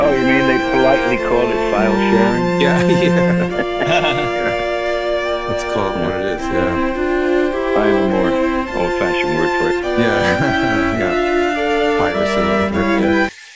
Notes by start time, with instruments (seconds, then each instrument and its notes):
0.00 cello C4, viola E4, violin C5 G5
0.62 cello A#3
1.17 cello A3, viola F4, violin A5
1.76 cello G3, violin A#4
2.33 cello F3, violin C5
3.50 cello A#3, violin D5 F5
5.23 violin G5
6.38 cello C4, viola E4, violin C5
6.95 cello D4, viola F4
7.52 cello E4, viola G4
8.07 cello C4, viola E4
8.66 cello F4, viola F4, violin A5
9.82 cello B3, violin D5 G5
10.38 cello C#4, viola E4, violin E5
10.97 cello D4, viola F4, violin F5
11.55 viola A4, violin D5
12.11 cello G3, viola A#4, violin E5
12.72 viola E4, violin C#5 F5
13.00 violin B4 G5